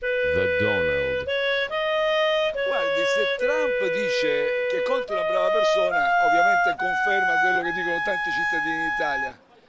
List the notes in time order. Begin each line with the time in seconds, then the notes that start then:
0.02 B4
1.26 C#5
1.69 D#5
2.54 C#5
3.38 B4
5.08 D#5
5.90 F5
6.77 F#5
7.62 G#5